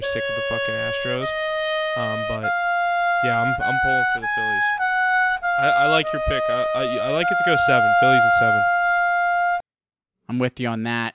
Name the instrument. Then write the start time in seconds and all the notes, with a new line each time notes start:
clarinet
0.01 C#5
1.19 D#5
2.42 F5
3.59 F#5
4.21 G#5
4.78 F#5
5.41 F5
6.02 D#5
7.21 F5